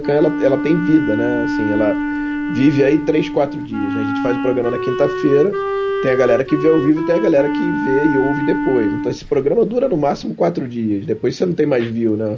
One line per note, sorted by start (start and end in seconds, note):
0.00 3.69 D4
3.69 4.61 C#4
4.61 5.49 F#4
5.49 6.42 G4
6.45 6.91 F#4
6.92 7.34 E4
7.34 9.18 D4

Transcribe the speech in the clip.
Can ela, ela tem vida, né? Assim, ela vive aí três, quatro dias, né? A gente faz o programa na quinta-feira, tem a galera que vê ao vivo e tem a galera que vê e ouve depois. Então esse programa dura no máximo quatro dias, depois você não tem mais view, né?